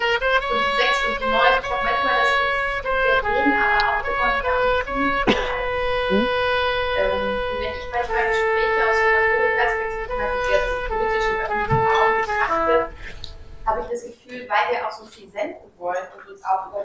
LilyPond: \new Staff \with { instrumentName = "oboe" } { \time 4/4 \tempo 4 = 149 ais'8 c''8 cis''2 c''4 | cis''2. c''4 | gis'2 cis''4 b'4 | cis''4 b'2.~ |
b'1 | a'1~ | a'4 b'2 a'4~ | a'8 gis'8 a'4. gis'8 e'4 | }